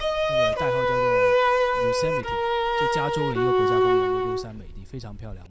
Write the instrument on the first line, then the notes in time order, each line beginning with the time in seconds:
violin
0.00 D#5
0.56 B4
2.23 A#4
3.34 F#4